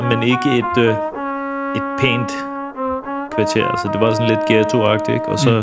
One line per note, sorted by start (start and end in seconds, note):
0.00 0.27 C#4
0.30 0.58 F#4
0.61 0.85 F4
0.85 1.12 D#4
1.14 2.74 C#4
2.74 3.02 C4
3.04 3.30 C#4
3.30 3.58 D#4
3.58 3.85 F4
3.85 5.49 D#4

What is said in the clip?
men ikke et, øh, et pænt kvarter. Altså, det var sådan lidt ghetto-agtigt, ikke? Og så,